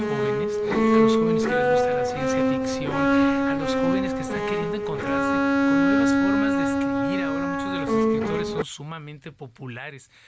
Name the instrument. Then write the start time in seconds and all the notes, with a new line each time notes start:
double bass
0.00 G#3
0.73 A3
1.47 B3
2.15 C4
2.91 C#4
3.59 C4
4.29 G#3
5.02 C#4
7.87 A3
8.23 G#3